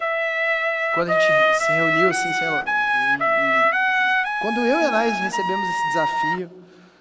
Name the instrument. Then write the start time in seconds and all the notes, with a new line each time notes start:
trumpet
0.00 E5
1.07 D#5
1.59 E5
2.10 F#5
2.65 G#5
3.19 E5
3.72 F#5
4.24 G#5
5.32 A#5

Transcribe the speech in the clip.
Quando a gente se reuniu assim, sei lá, e, e quando eu e a Nais recebemos esse desafio,